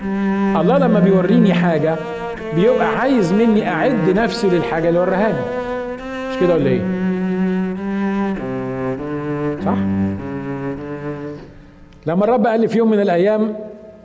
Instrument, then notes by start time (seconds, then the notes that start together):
cello
0.00 G3
0.59 F3
1.77 A#3
2.38 A3
2.98 A#3
3.58 D#3
4.16 A#3
4.80 B3
5.99 C4
6.59 F#3
7.76 G3
8.39 C3
8.98 D3
9.59 G2
10.18 C#3
10.77 D3